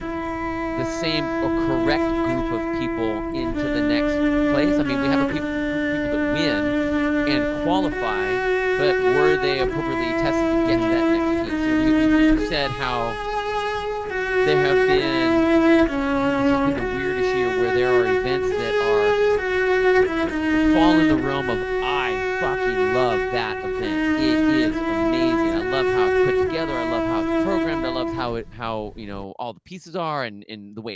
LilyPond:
\new Staff \with { instrumentName = "cello" } { \time 4/4 \tempo 4 = 68 e'1 | d'4. cis'8 d'2~ | d'4 fis'2 e'4~ | e'4 dis'4 gis'2 |
fis'4 e'4 cis'4 fis'4~ | fis'4 gis'4 fis'8. e'16 dis'4 | fis'2. dis'4 | e'4 fis'4 e'2 | }